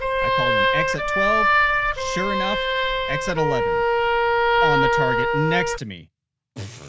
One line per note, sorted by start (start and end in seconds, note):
0.00 0.97 C5
0.97 1.94 D5
1.96 3.35 C5
3.35 5.77 A#4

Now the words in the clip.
I called an X at 12, sure enough, X at 11. On the target next to me.